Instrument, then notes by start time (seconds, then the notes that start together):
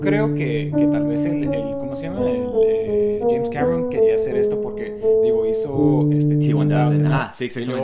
tuba
0.00 D3
0.72 D4
1.45 C#4
2.17 B3
2.52 A3
2.86 G#3
3.20 A#3
3.59 B3
3.94 A3
4.31 G#3
5.01 A3
5.74 D3